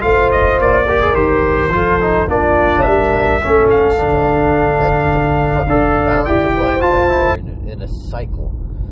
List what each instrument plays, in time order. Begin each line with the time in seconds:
0.00 tuba A3, trombone F4, horn C5, trumpet F5
0.31 trumpet D#5
0.59 tuba A#3, trumpet D5
0.88 trombone G4, horn A#4
1.01 trombone G#4
1.13 tuba D#3, trombone G4, trumpet C5
1.68 tuba F3, trombone F4, horn A4
2.00 trombone D#4
2.27 tuba A#3, trombone D4, horn F4, trumpet D5
2.82 tuba G3, horn A#4, trumpet E5
3.41 tuba A3, trombone C#4, horn A4
3.70 trumpet F5
3.97 tuba D3, trombone D4
5.66 tuba D4, trombone A4, horn D5
6.25 tuba E4, trombone G4, trumpet G5
6.54 horn C5
6.80 trombone F4, tuba F4, trumpet A5
7.08 trombone E4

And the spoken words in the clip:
tough times. Tough times create strong men. That's the fucking balance of life right there in a, in a cycle.